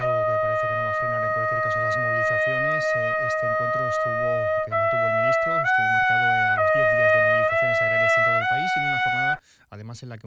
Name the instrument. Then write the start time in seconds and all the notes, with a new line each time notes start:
trumpet
0.00 D#5
4.70 E5
5.64 F#5
6.57 D#5
7.49 E5
8.41 F#5